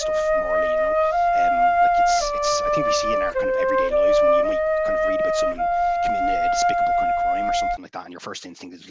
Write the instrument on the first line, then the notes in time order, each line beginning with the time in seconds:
flute
0.00 D#5
1.12 F5
2.20 D5
3.34 C5
3.90 D5
4.42 D#5
5.57 F5